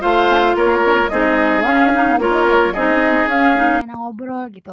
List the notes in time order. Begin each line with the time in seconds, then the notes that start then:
0.00 A3 F4 C5 F5
0.55 A#3 A#4 C#5
1.08 C4 D#4 G#4 D#5
1.62 C#4 F5
1.93 D#4
2.18 A#3 F4 A#4 C#5
2.73 C4 D#4 G#4 D#5
3.26 C#4 F5
3.55 D#4